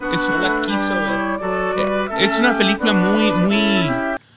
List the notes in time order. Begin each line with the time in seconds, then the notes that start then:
0.00 B3 D4 F#4 B4
0.34 A3
0.68 G3 G4
1.04 E4 C#5
1.37 F#3 F#4 A4 D5
1.74 G3 B4
2.06 A3 C#4 A4 E5
2.43 G4
2.77 B3 D4 F#4 D5
3.13 B4
3.48 C#4 E4 A4 E5
3.87 G4